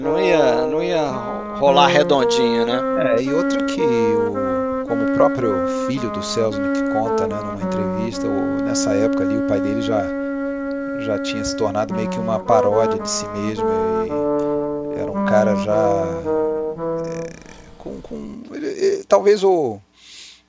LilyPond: \new Staff \with { instrumentName = "bassoon" } { \time 4/4 \tempo 4 = 111 dis2 gis4 f4 | ais4 c'4 cis'4 ais4 | c'4 cis'4 c'4 gis4 | cis'4 a8 gis8 fis4 cis'4~ |
cis'1~ | cis'2 fis4 b8 a8 | gis4 a4 d2 | g4 e4 dis4 e4 | }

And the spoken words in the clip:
Não ia, não ia rolar redondinho, né? É, e outra que o como o próprio filho do Selznick conta, né, numa entrevista, nessa época ali o pai dele já já tinha se tornado meio que uma paródia de si mesmo e era um cara já é, com, com ele, ele, talvez o,